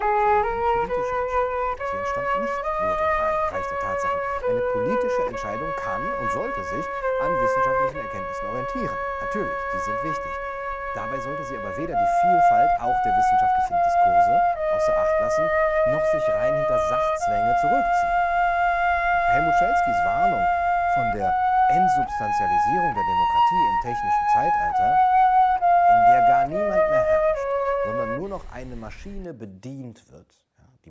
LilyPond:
\new Staff \with { instrumentName = "flute" } { \time 4/4 \tempo 4 = 68 gis'8 ais'8 b'4 cis''4 dis''4 | cis''4 b'4 cis''2 | c''4 cis''2.~ | cis''4. f''4 fis''4 f''8~ |
f''8 dis''2. f''8~ | f''1 | fis''4 gis''4 ais''4 gis''4 | fis''4 f''4 dis''4 cis''4 | }